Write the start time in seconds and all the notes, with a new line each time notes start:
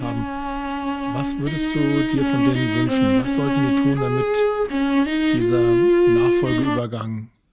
0.00 C#4
1.46 D#4
2.17 C#4
2.54 D#4
2.87 C4
3.24 C#4
3.96 G#4
4.70 C#4
5.06 D#4
5.38 F4
6.45 D#4
6.64 D4